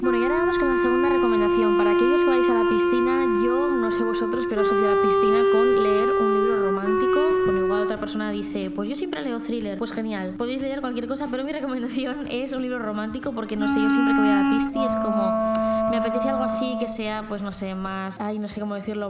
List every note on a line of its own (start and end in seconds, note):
0.00 4.53 F4
4.54 6.80 G4
6.81 7.93 F#4
7.93 13.57 D4
13.57 14.70 C#4
14.72 16.99 A3